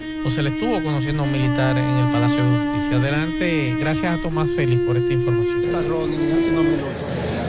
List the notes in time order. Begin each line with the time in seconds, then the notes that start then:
0.00 D#4
1.22 D4
3.05 D#4
4.31 F4
6.16 E4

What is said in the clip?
o se le estuvo conociendo a un militar en el Palacio de Justicia. Adelante, gracias a Tomás Félix por esta información. Está Ronnie, hace unos minutos.